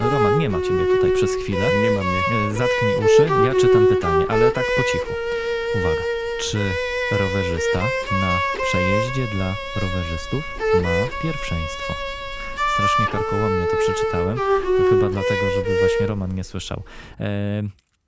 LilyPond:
\new Staff \with { instrumentName = "viola" } { \time 4/4 \tempo 4 = 119 gis'4 fis'2 b'4 | cis''4 b'4 a'8 g'8 fis'4 | g'8 a'8 b'4 ais'2~ | ais'4 b'2 ais'8 c''8 |
cis''4 c''4 cis''2~ | cis''4 a'8 b'8 cis''2~ | cis''4 d''4 a'2~ | a'8 g'8 fis'4 b'4 ais'4 | }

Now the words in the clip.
Roman, nie ma ciebie tutaj przez chwilę. Nie ma mnie. E, zatknij uszy. Ja czytam pytanie, ale tak po cichu. Uwaga. Czy rowerzysta na przejeździe dla rowerzystów ma pierwszeństwo? Strasznie karkołomnie to przeczytałem. To chyba dlatego, żeby właśnie Roman nie słyszał. E,